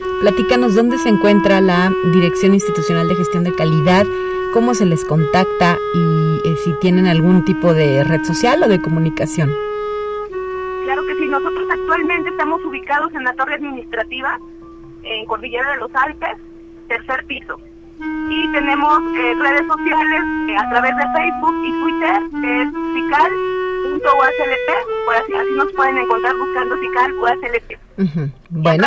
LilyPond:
\new Staff \with { instrumentName = "clarinet" } { \time 4/4 \tempo 4 = 70 fis'4 e'4 fis'4 gis'4 | fis'2 gis'2 | dis'2. gis'4 | fis'2. e'4~ |
e'1~ | e'4 dis'4 e'4 dis'4 | b4 e'4 d'8 e'8 fis'4 | b'4 a'8 g'8 fis'2 | }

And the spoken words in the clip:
platícanos dónde se encuentra la Dirección Institucional de Gestión de Calidad, cómo se les contacta y eh, si tienen algún tipo de red social o de comunicación. Claro que sí, nosotros actualmente estamos ubicados en la torre administrativa, en Cordillera de los Alpes, tercer piso. Y tenemos eh, redes sociales eh, a través de Facebook y Twitter, es cical.uslp, pues así, así nos pueden encontrar buscando cical USLP. bueno.